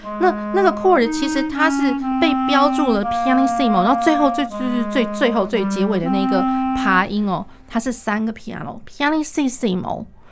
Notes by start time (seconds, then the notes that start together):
0.00 G#3
1.01 D#4
1.50 C#4
2.00 C4
3.01 A#3
4.49 G#3
5.50 G3
6.02 C4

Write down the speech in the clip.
那那个 chord 其实它是被标注了 pianissimo，然后最后最最最最最后最结尾的那个爬音哦，它是三个 piano pianissimo，